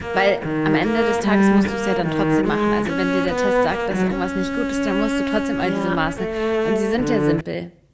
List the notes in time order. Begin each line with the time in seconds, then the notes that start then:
0.00 A#3
0.44 D#3
0.83 A#3
1.23 G3
1.67 A#3
2.04 D#3
2.44 G#3
2.88 C#4
3.28 B3
3.69 A#3
3.93 F#3
4.11 C#4
6.16 A3
6.98 D3